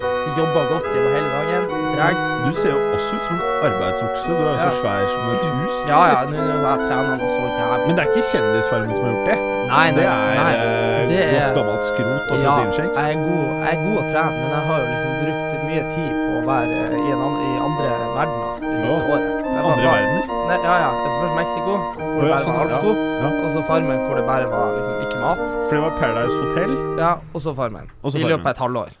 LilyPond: <<
  \new Staff \with { instrumentName = "oboe" } { \time 4/4 \tempo 4 = 71 dis''4 e''4 fis''4 e''4~ | e''4 dis''2~ dis''8 e''8 | fis''8 g''4 fis''4 g''4.~ | g''4. f''2 g''8~ |
g''2.~ g''8 gis''8 | ais''2 g''4 a''4 | ais''2 g''2~ | g''4 f''4. dis''4. | }
  \new Staff \with { instrumentName = "horn" } { \time 4/4 b'1 | cis''4 b'2~ b'8 a'8~ | a'8 b'4 c''4 b'4 c''8~ | c''8 g'4 c''4 ais'4.~ |
ais'1~ | ais'4 d''4 ais'4 c''4 | d''2 ais'2 | c''2 ais'2 | }
  \new Staff \with { instrumentName = "trombone" } { \time 4/4 fis'4 gis'4 fis'4 gis'4 | fis'2.~ fis'8 e'8~ | e'8 d'4 a'4 d'4 dis'8~ | dis'2~ dis'8 d'4 dis'8~ |
dis'1 | f'2 dis'2 | f'2 dis'2~ | dis'2 d'4 g'4 | }
  \new Staff \with { instrumentName = "tuba" } { \time 4/4 b4 gis4 dis4 gis4 | ais4 b2~ b8 c'8~ | c'8 b4 a4 g4 c'8~ | c'8 ais4 gis4 ais4 dis8~ |
dis2. dis'4 | d'4 ais4 dis'8 d'8 c'4 | ais2 dis4 dis'8 d'8 | c'8 ais8 gis4 ais4 dis4 | }
>>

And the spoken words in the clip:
De jobber godt, jobber hele dagen. Drag. Men Du ser jo også ut som en arbeidsokse. Du er jo Ja. så svær som et hus. Ja, ja, vet. nå nå så jævlig Men det er ikke Kjendisfarmen som har gjort det. Nei, nei, det er nei. eh, Det er- godt gammelt skrot og Ja, proteinshakes. jeg er, god, jeg er god å trene, men jeg har jo liksom brukt mye tid på å være i, en i andre verdener det siste Å, året. Jeg var- Andre var- verdener. Nei, ja, ja. Først Mexico, hvor det bare sånn, var ja. alko. Ja. Og så Farmen, hvor det bare var liksom ikke mat. For det var Paradise Hotel. Ja, og så Farmen. Og så I løpet av et halvår.